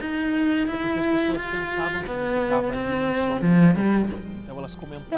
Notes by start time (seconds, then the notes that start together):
0.00 D#4
0.67 E4
1.35 F4
2.07 B3
2.73 C4
3.41 F3
3.75 G3